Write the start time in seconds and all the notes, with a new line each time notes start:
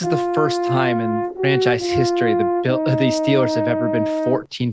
0.01 F4
1.35 F#4
1.79 F4
2.65 D#4